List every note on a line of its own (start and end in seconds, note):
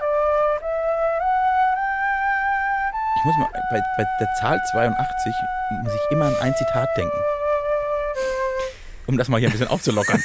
0.00 0.58 D5
0.61 1.19 E5
1.19 1.74 F#5
1.74 2.91 G5
2.92 3.50 A5
3.52 5.84 F#5
5.84 6.41 D5
6.41 6.99 E5
6.99 8.14 D5
8.14 8.73 C5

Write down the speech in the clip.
Ich muss mal, bei, bei der Zahl 82 muss ich immer an ein Zitat denken. Um das mal hier ein bisschen aufzulockern.